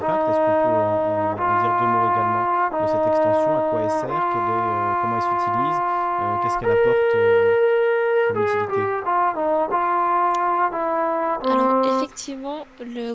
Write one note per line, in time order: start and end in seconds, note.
0.00 1.36 D#4
1.37 2.71 F4
2.71 4.08 D#4
4.08 6.63 F4
6.63 8.33 A#4
8.34 8.68 G#4
8.68 9.02 G4
9.05 9.35 F4
9.35 9.69 D#4
9.71 10.71 F4
10.71 11.39 E4
11.40 12.08 C4